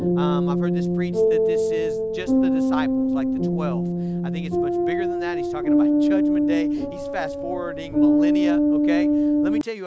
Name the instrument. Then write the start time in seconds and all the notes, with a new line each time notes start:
tuba
0.00 F3
1.12 A3
2.26 C4
3.38 F3
4.51 F4
5.63 D4
6.79 C#4
7.92 D4